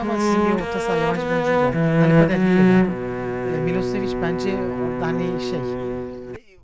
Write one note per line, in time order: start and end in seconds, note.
0.01 0.58 G#3
0.59 1.15 A#3
1.15 1.73 B3
1.73 2.31 E3
2.31 2.88 F#3
2.88 6.34 B2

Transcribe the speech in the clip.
ama sizin bir orta saha yabancı bir oyuncunuz var. Nali Padel diğeri. E, Milosevic bence orada hani şey e,